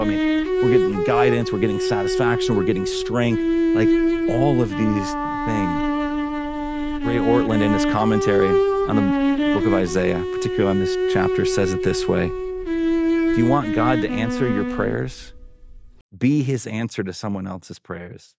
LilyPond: \new Staff \with { instrumentName = "viola" } { \time 4/4 \tempo 4 = 128 dis'4 fis'4 gis'4 fis'4~ | fis'2. e'4~ | e'2 d'2~ | d'2. cis'4 |
d'4 g'2 cis'4 | d'8 e'8 fis'2.~ | fis'2. e'4~ | e'4 dis'4 b2 | }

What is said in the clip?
I mean, we're getting guidance, we're getting satisfaction, we're getting strength, like all of these things. Ray Ortlund, in his commentary on the book of Isaiah, particularly on this chapter, says it this way Do you want God to answer your prayers? Be his answer to someone else's prayers.